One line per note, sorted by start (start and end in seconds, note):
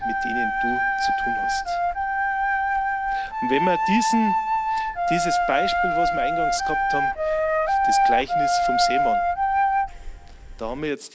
0.00 1.65 G5
1.65 1.92 F5
1.94 3.30 G5
3.30 4.95 A5
4.95 6.58 F5
6.58 7.13 G5
7.15 7.66 D#5
7.66 8.21 G5
8.27 9.35 F5
9.35 9.90 G5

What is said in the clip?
mit denen du zu tun hast. Und wenn wir diesen, dieses Beispiel, was wir eingangs gehabt haben, das Gleichnis vom Seemann, da haben wir jetzt